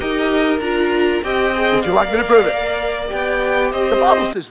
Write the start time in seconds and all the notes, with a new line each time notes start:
0.00 D#4 G4 A#4 D#5
0.59 D4 F4 A#5
1.23 C4 G4 D#5 G5
1.54 G#4
1.81 A#3 D5 F5
1.89 A#4
3.07 B3 G4 G5
3.71 C4 C5 D#5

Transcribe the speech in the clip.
it? Would you like me to prove it? The Bible says